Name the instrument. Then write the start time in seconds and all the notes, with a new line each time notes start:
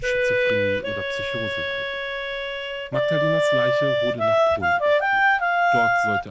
clarinet
0.02 B4
0.83 C#5
2.92 D5
4.18 E5
4.60 F5
4.80 D5
5.00 G5
5.40 F5